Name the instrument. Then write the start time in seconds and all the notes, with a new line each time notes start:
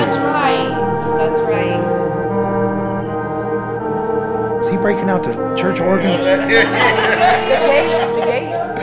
bassoon
0.00 C#4
0.38 C4
0.72 A#3
1.51 F3
2.28 G3
3.05 G#3
3.78 A3
4.57 A#3
5.35 C4
6.05 C#4
6.83 A3
7.58 A#3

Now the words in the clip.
That's right. He breaking out the church organ? The gate. The gate.